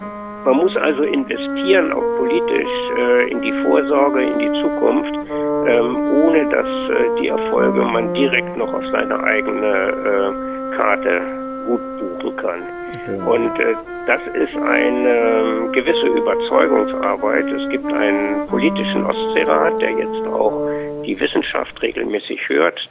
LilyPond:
\new Staff \with { instrumentName = "bassoon" } { \time 4/4 \tempo 4 = 91 gis2 cis'4 ais4 | b4 cis'4 d'2 | d4 d'4 c'8 ais8 a8 g8 | f4 c'2.~ |
c'2. f'4 | e'4 f'4 d'4 c'4 | ais4 c'4 cis'4 d'4 | g4 a2 d4 | }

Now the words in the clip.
man muss also investieren, auch politisch, äh, in die Vorsorge, in die Zukunft, ähm, ohne dass äh, die Erfolge man direkt noch auf seine eigene äh, Karte gut buchen kann. Okay. Und äh, das ist eine gewisse Überzeugungsarbeit. Es gibt einen politischen Ostseerat, der jetzt auch die Wissenschaft regelmäßig hört.